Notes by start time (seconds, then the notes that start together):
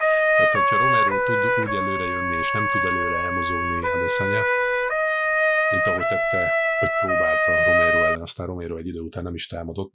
0.00 D#5
0.55 C#5
1.10 B4
1.66 C#5
3.82 B4
4.89 D#5
5.99 E5
7.08 D#5